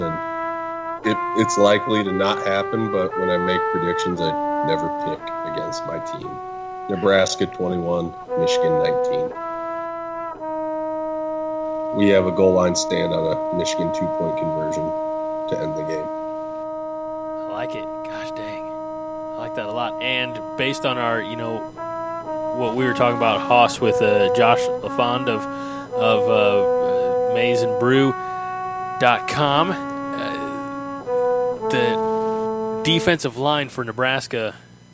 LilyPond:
\new Staff \with { instrumentName = "trombone" } { \time 4/4 \tempo 4 = 58 e'4 f'4 g'4 a'4 | d'4 e'4 fis'2 | b4 e'4 dis'2~ | dis'1~ |
dis'1~ | dis'4 e'8 dis'8 cis'4 b4 | cis'4 b2 fis'4~ | fis'8 cis'4. b8 a4. | }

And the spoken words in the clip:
and it, it's likely to not happen. But when I make predictions, I never pick against my team. Nebraska 21, Michigan 19. We have a goal line stand on a Michigan two point conversion to end the game. I like it. Gosh dang. I like that a lot. And based on our, you know, what we were talking about, Hoss with uh, Josh LaFond of of uh, uh, Brew dot com, uh, the defensive line for Nebraska,